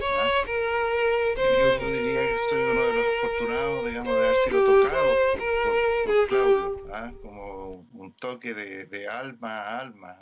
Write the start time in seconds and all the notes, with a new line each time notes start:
0.00 C#5
0.46 A#4
1.36 C5
1.78 A#4
4.05 C5
4.51 G4
4.92 C5
5.39 A#4
6.06 G#4
6.29 G4